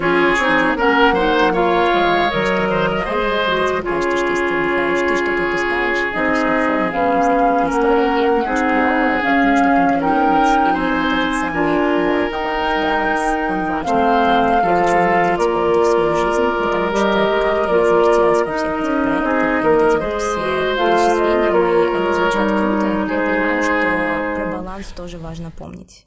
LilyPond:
<<
  \new Staff \with { instrumentName = "flute" } { \time 4/4 \tempo 4 = 78 cis''4 fis''4 f''4 dis''4~ | dis''4 cis''2. | dis''4 f''4 fis''2 | f''4 g''4 gis''2 |
g''2 f''2 | d''2 dis''4 d''4 | dis''2. f''8 dis''8 | cis''2 c''2 | }
  \new Staff \with { instrumentName = "oboe" } { \time 4/4 gis'4 ais'8 c''8 cis''4. c''16 ais'16 | c''4 gis'2.~ | gis'2 ais'4 gis'4~ | gis'4 ais'4 c''4 ais'4~ |
ais'2 c''4 a'4 | ais'1~ | ais'4 gis'8 ais'8 c''2 | ais'2 gis'2 | }
  \new Staff \with { instrumentName = "clarinet" } { \time 4/4 f'8 dis'8 cis'8 dis'8 f'4 ais'4 | gis'8 fis'8 f'2. | dis'4 cis'2 dis'4 | cis'4 dis'2 f'4 |
dis'2 c'4 f'4~ | f'2 g'4 f'4 | dis'2 gis'8 fis'8 f'4~ | f'4 dis'2. | }
  \new Staff \with { instrumentName = "bassoon" } { \time 4/4 cis'8 c'8 ais4. gis8 fis4 | gis4 cis2. | c'4 b4 ais4 c'4 | cis'2 c'4 d'4 |
dis'2 a4 f4 | ais4. gis8 g8 gis8 ais4 | dis'8 cis'8 c'8 ais8 gis4 a4 | ais8 gis8 g4 gis2 | }
>>